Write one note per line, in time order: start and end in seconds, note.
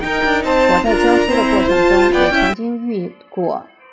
0.00 0.85 D#4
0.00 0.24 D#4
0.00 0.44 A#4
0.00 0.42 G5
0.24 0.44 D4
0.44 0.86 C4
0.44 0.86 C5
0.44 0.84 A5
0.84 1.29 D4
0.84 1.27 F4
0.84 1.28 A#4
0.84 1.68 A#5
1.27 1.66 C4
1.27 1.70 E4
1.27 2.12 C5
1.66 2.29 F4
1.66 2.12 F4
1.66 2.12 A5
2.12 2.30 B3
2.12 2.33 D5
2.12 2.54 G5
2.30 2.51 C#4
2.30 2.52 E4
2.30 2.54 E5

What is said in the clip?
我在教书的过程中，也曾经遇过